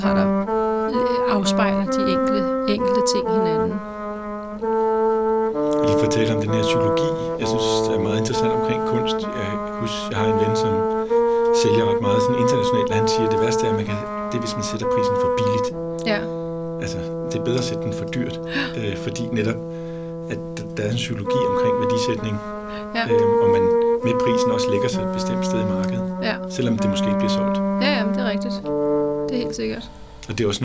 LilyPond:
\new Staff \with { instrumentName = "bassoon" } { \time 4/4 \tempo 4 = 65 g8 a8 b8 g8 c'4 b8 a8 | gis4 a4 d4 e4 | a,4 a4 gis4 a4 | ais4 b4 a4 gis4 |
b4 e2.~ | e2. b4 | gis4 ais4 b4 fis4~ | fis4 g2 d4 | }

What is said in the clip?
har der øh, afspejler de enkelte, enkelte ting hinanden. Lige fortælle om den her psykologi, jeg synes er meget interessant omkring kunst. Jeg, jeg, jeg har en ven, som sælger ret meget sådan internationalt, og han siger, at det værste er, at man kan, det er, hvis man sætter prisen for billigt. Ja. Altså, det er bedre at sætte den for dyrt, øh, fordi netop at der er en psykologi omkring værdisætning, Ja, øh, og man med prisen også lægger sig et bestemt sted i markedet, ja. selvom det måske ikke bliver solgt. ja jamen, det er rigtigt. Det er helt sikkert. Og det er også